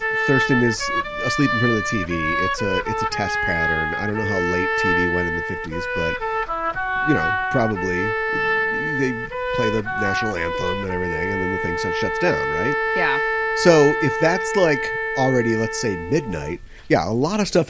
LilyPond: \new Staff \with { instrumentName = "oboe" } { \time 4/4 \tempo 4 = 116 a'4. cis''8 d''2 | cis''4 b'8 a'8 gis'2 | a'2. b'4 | a'8 e'8 fis'2 a'4~ |
a'2 b'4 fis'4 | b'4 a'2.~ | a'1~ | a'1 | }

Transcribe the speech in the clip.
Thurston is asleep in front of the TV, it's a it's a test pattern. I don't know how late TV went in the fifties, but you know probably they play the national anthem and everything, and then the thing shuts- shuts down, right? Yeah. So if that's like already, let's say midnight, yeah, a lot of stuff